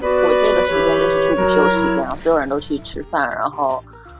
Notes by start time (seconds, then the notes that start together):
0.00 B3 F#4 B4 D5
0.67 E3 G4 C#5
1.35 F#3 F#4 A#4
1.70 E4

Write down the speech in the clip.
我这个时间就是去午休时间啊？所有人都去吃饭，然后，